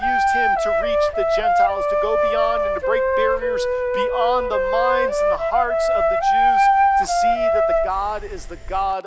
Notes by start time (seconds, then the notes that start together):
0.00 G5
0.56 E5
0.82 D5
1.12 E5
1.41 F5
1.67 D5
2.82 C5
3.39 B4
4.52 C5
5.08 D5
5.37 E5
5.51 F5
5.67 E5
6.20 G5
7.07 F5
7.34 E5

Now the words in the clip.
used him to reach the Gentiles, to go beyond and to break barriers beyond the minds and the hearts of the Jews, to see that the God is the God